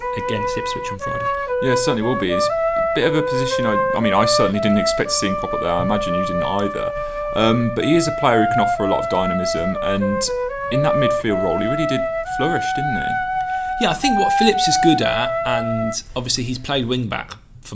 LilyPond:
\new Staff \with { instrumentName = "flute" } { \time 4/4 \tempo 4 = 120 b'2 cis''4 b'4 | cis''8 d''8 e''4 b'4 c''4 | d''4 e''4 d''2~ | d''2.~ d''8 e''8~ |
e''8 f''4 e''2 d''8 | c''8 b'8 cis''8 d''4 e''4.~ | e''8 fis''2.~ fis''8 | g''4 fis''4 e''2 | }